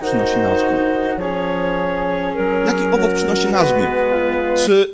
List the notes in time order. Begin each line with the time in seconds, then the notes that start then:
0.00 D#3 D#4 F#4 C5
1.16 F3 C#4 G#4 C#5
2.34 F#3 A#4
2.96 F#4
3.52 G#3 B3 B4
4.11 F4